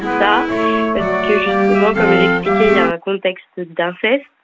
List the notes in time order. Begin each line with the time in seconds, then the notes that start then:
0.00 G#3 B3 E4 B4
0.48 A3 C#5
0.98 F#3 F#4 D5
1.44 G3 A#3 G4
1.73 E5
1.93 F3 C4 A4 F5
2.44 G3 A#3 G4 E5
2.68 A3 C4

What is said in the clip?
ça, parce que justement, comme j'expliquais, il y a un contexte d'inceste.